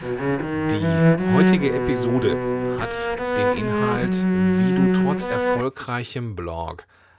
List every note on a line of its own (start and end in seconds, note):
0.01 0.19 B2
0.19 0.39 C#3
0.41 0.81 D#3
0.81 1.18 E3
1.18 1.58 F#3
1.59 2.79 B2
2.81 3.18 A#3
3.18 3.57 B3
3.57 3.97 G#3
4.01 5.19 F#3
5.19 5.59 B3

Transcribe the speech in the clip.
Die heutige Episode hat den Inhalt, wie du trotz erfolgreichem Blog